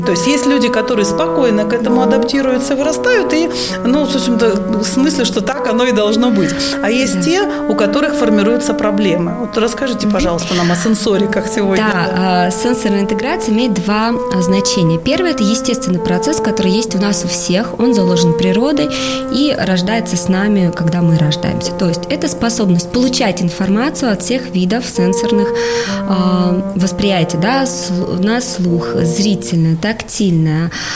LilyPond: \new Staff \with { instrumentName = "bassoon" } { \time 4/4 \tempo 4 = 65 b4 e4 dis8 cis8 b,4 | fis2 b8 cis'4. | d'2 gis2 | a2.~ a16 b8.~ |
b16 c'4 a4 f4 ais8.~ | ais16 c'4 f2~ f8.~ | f2. ais4 | g4 f2 ais,4 | }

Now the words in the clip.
То есть есть люди, которые спокойно к этому mm-hmm. адаптируются, вырастают, и, ну, в общем-то, в смысле, что так оно и должно быть. А есть yeah. те, у которых формируются проблемы. Вот расскажите, пожалуйста, нам о сенсориках сегодня. Да, да. сенсорная интеграция имеет два а, значения. Первое– это естественный процесс, который есть у нас у всех, он заложен природой и рождается с нами, когда мы рождаемся. То есть это способность получать информацию от всех видов сенсорных э, восприятие, да, на слух, зрительное, тактильное,